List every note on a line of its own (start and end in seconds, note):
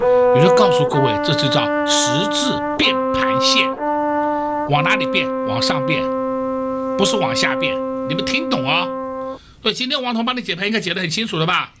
0.00 0.91 B3
0.93 2.81 D4
2.82 3.76 C4
3.77 4.70 D4
4.71 9.37 C4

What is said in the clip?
也就告诉各位，这就叫十字变盘线，往哪里变？往上变，不是往下变。你们听懂哦？对，今天王彤帮你解盘，应该解得很清楚了吧？